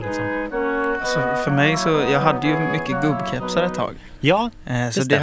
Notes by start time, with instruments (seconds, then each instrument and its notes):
0.00 bassoon G#3, clarinet D#4, oboe G#4, flute B4
0.50 bassoon A#3, clarinet C#4, oboe F#4, flute C#5
0.99 clarinet B3, bassoon B3, flute D#5
1.44 bassoon F#3, clarinet A#3, flute C#5
1.71 oboe E4
1.91 bassoon G#3, clarinet B3, oboe D#4, flute B4
2.18 bassoon F#3
2.40 bassoon E3, oboe G#4, flute C#5
2.88 bassoon F#3, clarinet A#3, oboe F#4
3.10 oboe E4
3.37 bassoon B2, clarinet F#3, oboe D#4, flute B4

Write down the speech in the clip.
Liksom? Alltså, för mig så, jag hade ju mycket gubbkepsar ett tag. Ja, Eh, så det stämmer.